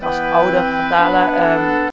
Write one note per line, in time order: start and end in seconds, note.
0.00 0.95 E3
0.00 0.47 B3
0.00 1.43 B4
0.00 0.95 G5
0.47 0.95 C4
0.95 1.90 B3
0.95 1.90 D4
0.95 1.90 F#5
1.43 1.90 A4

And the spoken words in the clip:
als ouder vertalen. ehm,